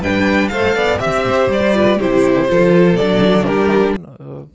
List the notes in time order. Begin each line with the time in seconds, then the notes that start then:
0.00 G3 D4 B4 G5
0.48 A3 A4 C5 F5
0.75 B3 D5
0.97 C4 G4 E5
1.27 C5
1.49 G3 D5
1.73 F4 B4
1.98 C3 E4 G4 C5
2.48 F3 F4 A4
2.96 F#3 D4 D5
3.44 G3 G4 A#4